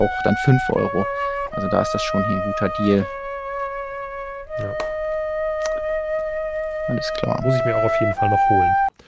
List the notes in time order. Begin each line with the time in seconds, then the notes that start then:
0.00 F#5
0.75 C#5
1.50 D#5
2.98 C#5
4.45 D#5
7.39 E5
8.15 G5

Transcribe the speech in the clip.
auch dann 5 Euro. Also da ist das schon hier ein guter Deal. Ja. Alles klar. Muss ich mir auch auf jeden Fall noch holen.